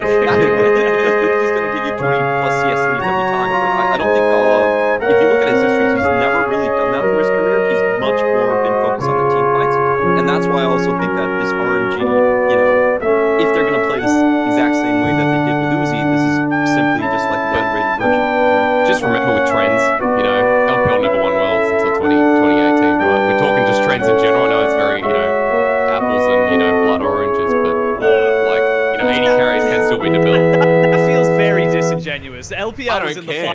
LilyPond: <<
  \new Staff \with { instrumentName = "trumpet" } { \time 4/4 \tempo 4 = 60 dis''2 f''4 ais''4 | gis''4 fis''4 f''8 dis''4.~ | dis''4 cis''2 ais'4 | d''4 e''4 fis''2~ |
fis''8 g''8 a''4 g''4 fis''8 e''8 | d''4 e''4 fis''4 g''4 | fis''4 e''4 dis''4 cis''4 | fis''2 e''2 | }
  \new Staff \with { instrumentName = "horn" } { \time 4/4 c''2 cis''2 | c''4 cis''2. | c''4 gis'2 fis'4~ | fis'4 a'2.~ |
a'2 b'4 cis''4 | b'4. a'4. b'4 | cis''8 d''8 cis''4 b'8 a'8 gis'4 | cis''4 b'8 a'8 gis'2 | }
  \new Staff \with { instrumentName = "trombone" } { \time 4/4 gis'2. fis'8 f'8 | dis'4 ais'4 gis'4 ais'4 | gis'8 fis'8 f'4 cis'2 | b4 cis'4 d'2~ |
d'4 e'4 d'4 cis'4 | fis'4 e'4 d'2 | cis'4 fis'2 e'4~ | e'4 dis'4 b2 | }
  \new Staff \with { instrumentName = "tuba" } { \time 4/4 gis2 cis4 fis4 | gis4 ais8 c'8 cis'4 fis4 | gis4 cis4 f4 fis4 | b4 a4 d'4 d4 |
d'4 cis'4 b4 ais4 | b4 cis'4 d'4 g4 | a4 gis8 ais8 b8 c'8 cis'8 b8 | a4 b4 e2 | }
>>